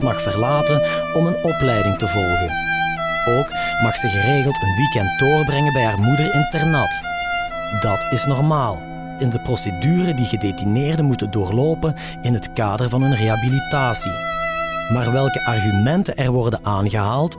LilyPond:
\new Staff \with { instrumentName = "violin" } { \time 4/4 \tempo 4 = 120 d''2. e''4 | f''4 g''4 e''4 f''4 | g''4 a''4 g''4 a''4 | f''4 g''4 f''4 e''4~ |
e''4 fis''2.~ | fis''1~ | fis''2 g''4 fis''4 | e''2 fis''2 | }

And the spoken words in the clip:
mag verlaten om een opleiding te volgen. Ook mag ze geregeld een weekend doorbrengen bij haar moeder internat. Dat is normaal in de procedure die gedetineerden moeten doorlopen in het kader van hun rehabilitatie. Maar welke argumenten er worden aangehaald